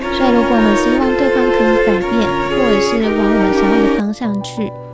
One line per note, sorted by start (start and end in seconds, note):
0.00 0.52 C#4
0.00 3.01 F4
0.00 0.99 A#4
0.00 1.00 C#5
0.52 1.02 D#4
0.99 2.02 F4
0.99 1.99 A4
0.99 2.00 C5
2.00 3.02 C#4
2.00 2.50 A#4
2.00 3.00 C#5
2.50 3.00 G#4
3.02 4.00 D#4
3.02 3.50 D#4
3.02 4.00 G4
3.02 4.00 A#4
3.50 4.00 C#4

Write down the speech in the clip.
所以，如果我们希望对方可以改变，或者是往我们想要的方向去，